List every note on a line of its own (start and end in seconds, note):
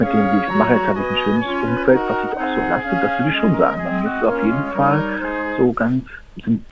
0.00 0.47 C#4
0.00 0.47 G#4
0.00 0.95 C#5
0.00 0.48 F5
0.47 0.95 F#3
0.47 1.42 F#4
0.47 0.95 A#5
0.95 1.43 B3
0.95 1.39 D#5
0.95 1.89 G#5
1.39 1.90 C#4
1.39 1.91 F4
1.39 1.63 C#5
1.66 1.86 B4
1.86 2.37 D#4
1.86 2.33 F#4
1.86 2.33 A#4
1.86 2.82 F#5
2.33 2.84 C4
2.33 2.80 D#4
2.39 3.52 G#4
2.82 3.78 C#4
2.82 3.31 C#4
2.82 3.29 F5
3.31 4.24 G#3
3.31 4.25 D#5
3.52 3.76 A#4
3.78 4.26 C4
3.78 4.01 G#4
4.04 4.27 F#4
4.24 4.48 A#3
4.24 4.75 C#4
4.24 4.73 F4
4.24 5.18 C#5
4.48 4.71 G#3
4.73 5.21 G3
4.73 5.70 D#4
4.73 5.20 A#4
5.18 5.69 G#3
5.18 5.69 G#4
5.18 5.65 C5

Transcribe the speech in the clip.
mit dem, wie ich es mache. Jetzt habe ich ein schönes Umfeld, was ich auch so lasse. Das würde ich schon sagen. Bei mir ist es auf jeden Fall so ganz, sind